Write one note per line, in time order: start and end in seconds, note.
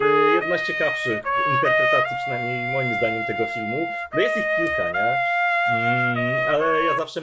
0.00 0.40 G#4
0.40 1.22 D#5
1.23 1.64 C#5
1.64 2.05 D#5
2.05 4.10 F5
4.11 4.93 D#5
4.93 6.15 F5
6.15 6.56 D#5
6.59 6.99 C#5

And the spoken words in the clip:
y, jedna z ciekawszych interpretacji, przynajmniej moim zdaniem, tego filmu. No jest ich kilka, nie? Mm, ale ja zawsze